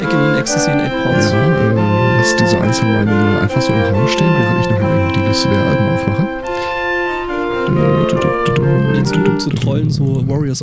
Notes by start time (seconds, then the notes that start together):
0.00 A3 E4 C5 F5
0.45 B3 D4 D5 G5
0.84 C4 E4 C5
1.11 D4 F4
1.29 E4 G4
1.53 C4
1.75 F3 F4 A5
1.96 G3
2.18 A3
2.41 F3
2.62 C4 E4 G5
2.85 A#4
3.04 D4 F4 A4 F5
3.46 C4 E4 C5 G5
3.71 A#3
3.93 A3 F4 A5
4.14 G3
4.36 F3
4.78 C4 E4 G5
6.42 F4 A5
7.06 D#4
7.28 D4 A#4 F5
7.53 C4
7.72 A#3 C5 D#5
7.95 A3
8.15 A#3 D5
8.38 A#4
8.61 F3 C5
8.82 D#4 A4
9.03 G3 D4 G4 A#4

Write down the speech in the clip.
Agony in Ecstasy in Eight Parts. Ja, äh, lass diese Einzelmeinung mal einfach so im Raum stehen, während ich nochmal irgendwie die Liste der Alben aufmache. Dö, dö, dö, dö, dö, Und jetzt nur dö, um zu trollen, so Warriors